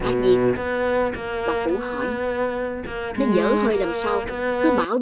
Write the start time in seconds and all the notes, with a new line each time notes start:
0.00 B2
0.56 B3
1.15 A#3
1.69 B3
2.86 A#3
3.16 G#3
3.70 A#3
4.29 B3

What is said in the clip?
cả việc. Bà Phủ hỏi. Nó dở hơi làm sao? Cứ bảo